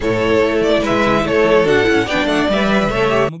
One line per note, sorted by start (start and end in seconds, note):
0.00 0.42 A2
0.00 1.64 E4
0.00 0.80 A4
0.00 0.62 C#5
0.42 0.83 A3
0.62 0.83 D5
0.81 1.24 G#3
0.81 1.23 B4
0.81 1.26 E5
1.24 1.64 A3
1.24 2.05 A4
1.24 1.67 C#5
1.64 1.85 D4
1.64 1.84 F#4
1.64 2.08 F#5
1.84 2.08 C#4
1.84 2.04 E4
2.05 2.26 B3
2.05 2.52 D4
2.05 2.88 D5
2.05 2.27 G5
2.26 2.46 A3
2.26 2.47 F#5
2.49 2.89 G3
2.49 2.91 B4
2.49 3.29 E5
2.89 3.29 A3
2.89 3.09 A4
2.89 3.29 C#5
3.09 3.29 G4